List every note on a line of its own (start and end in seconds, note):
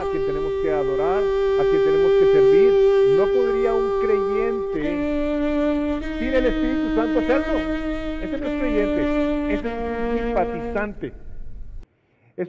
0.00 4.80 G4
4.82 6.01 D4
6.01 8.41 D#4
8.43 9.63 D4
9.63 10.83 A#3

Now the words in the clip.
a quien tenemos que adorar, a quien tenemos que servir. No podría un creyente sin el Espíritu Santo hacerlo. Ese no es creyente, ese es un simpatizante. Es